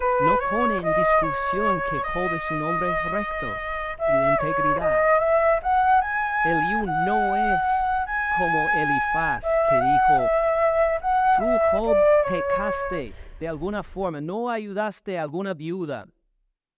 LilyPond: \new Staff \with { instrumentName = "flute" } { \time 4/4 \tempo 4 = 147 b'4 cis''4 dis''4 cis''4~ | cis''4 dis''2.~ | dis''4.~ dis''16 e''4 cis''4 dis''16~ | dis''8. e''4 fis''4 gis''4~ gis''16~ |
gis''8. fis''2. gis''16~ | gis''2. e''4 | fis''4 e''2 fis''4 | e''4 d''4 cis''2 | }